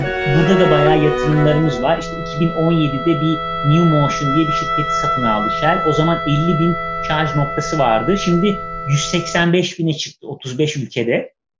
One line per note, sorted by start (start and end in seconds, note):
0.00 0.90 A#3
0.00 1.78 F#4
0.00 0.89 C#5
0.00 0.45 F#5
0.45 0.89 E5
0.89 1.82 B3
0.89 9.40 B4
0.89 1.35 D#5
1.36 9.42 E5
1.78 9.42 E3
1.78 9.40 G#4